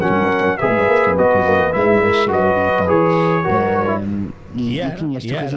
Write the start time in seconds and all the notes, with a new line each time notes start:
0.00 F#3 C#4 A#4 F#5
0.57 G#3 G#4 B4 E5
0.87 A#3
1.17 B3 F#4 D#5
1.45 A#3
1.71 G#3 E4 E5
2.01 A#4
2.27 F#3 F#4 B4 D#5
2.87 E3 G#4 C#5
3.43 F#3 F#4 A#4
3.86 E4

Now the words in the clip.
aqui o Mortal Kombat, que é uma coisa bem mais séria e tal. Um, e, E e era, tinha esta e coisa era.